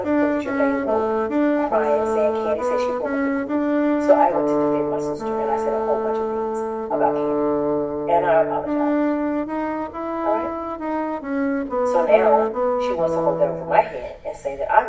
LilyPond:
\new Staff \with { instrumentName = "bassoon" } { \time 4/4 \tempo 4 = 139 d'4 cis'4 a4 d'4 | a2 b4 cis'4 | d'2 d2 | a1 |
d1 | d'2 dis'4 e'4~ | e'4 dis'4 cis'4 b4 | a4 b4 e2 | }